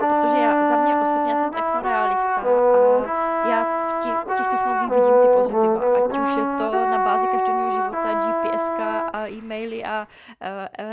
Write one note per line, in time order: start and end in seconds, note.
0.00 1.52 D4
1.52 1.82 E4
1.83 2.42 F#4
2.42 3.03 B3
3.04 4.26 E4
4.28 4.88 F#4
4.88 5.49 B3
5.50 5.79 A3
5.79 6.09 B3
6.11 6.72 C#4
6.72 7.92 F#4
7.92 9.14 E4